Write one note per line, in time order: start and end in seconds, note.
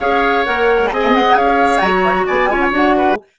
0.00 0.45 C#4
0.00 0.45 G#4
0.00 0.90 C#5
0.00 0.44 F5
0.44 0.91 A#3
0.44 0.90 A#4
0.44 0.90 F#5
0.91 1.35 C4
0.91 1.81 G#4
0.91 1.36 D#5
0.91 1.14 G#5
1.14 1.36 F#5
1.35 1.80 C#4
1.35 2.26 C#5
1.35 1.80 F5
1.80 2.27 F#3
1.80 2.49 F#4
1.80 2.25 A#5
2.26 2.50 B3
2.26 2.49 D5
2.26 2.72 G#5
2.49 2.72 C#4
2.49 2.72 F4
2.49 2.96 C#5
2.72 3.16 D4
2.72 3.16 F#4
2.72 3.16 F#5
2.96 3.16 B4